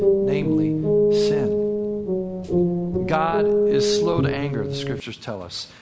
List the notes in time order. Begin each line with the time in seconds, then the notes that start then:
0.00 G3
0.41 D#3
0.82 G#3
2.06 F#3
2.51 F3
2.92 F#3
3.30 G#3
4.16 C#3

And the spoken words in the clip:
namely sin. God is slow to anger, the scriptures tell us.